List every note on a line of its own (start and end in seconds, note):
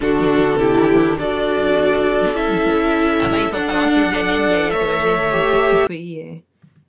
0.00 1.17 D3
0.00 0.58 D4
0.00 0.58 F#4
0.00 1.18 A4
0.58 1.17 E4
0.58 1.17 G4
1.17 2.33 D4
1.17 2.34 F#4
1.17 4.12 A4
1.17 2.36 D5
2.33 3.51 C#4
2.33 3.51 E4
2.33 3.53 E5
3.53 4.71 D4
3.53 4.12 D4
3.53 4.70 F#5
4.12 5.30 A4
4.12 4.71 D5
4.70 5.87 A3
4.70 5.87 C#5
4.70 5.87 E5
5.31 5.87 G4